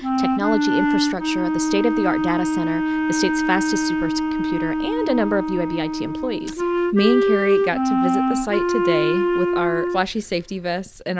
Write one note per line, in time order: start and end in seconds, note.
0.00 0.38 C4
0.38 1.15 D4
1.16 6.55 D#4
6.56 6.93 F4
6.93 7.70 G4
7.70 8.47 C4
8.49 10.02 F4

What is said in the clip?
technology infrastructure, the state of the art data center, the state's fastest supercomputer, and a number of UABIT employees. Me and Carrie got to visit the site today with our flashy safety vests and